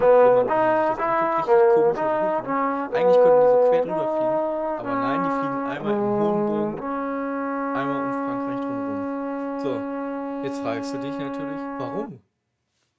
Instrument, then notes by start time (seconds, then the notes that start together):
trombone
0.00 B3
0.48 D#4
0.98 E4
1.46 A#3
1.95 D#4
2.44 C#4
2.90 B3
3.87 D#4
4.83 C#4
5.80 G#3
6.77 C#4